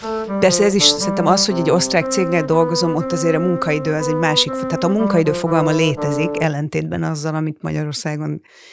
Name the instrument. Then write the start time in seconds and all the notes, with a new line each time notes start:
bassoon
0.02 A3
0.27 G3
0.46 F3
0.78 D3
0.99 G3
1.47 C3
1.99 C4
2.49 B3
2.97 C4
3.97 B3
4.46 C4
4.97 G3
5.23 F3
5.44 E3
5.95 D3